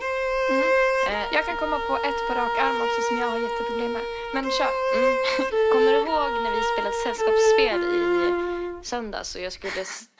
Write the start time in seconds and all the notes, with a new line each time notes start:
0.00 C5
1.12 A#4
4.43 C5
5.50 A4
6.07 A#4
7.17 A4
7.71 F4